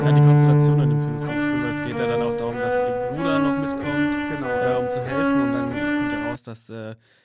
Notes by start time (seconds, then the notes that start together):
0.00 D3
1.27 D4
1.91 A#3
2.53 B3
3.16 C#4
3.82 D4
4.43 B3
5.07 C#4
5.72 D4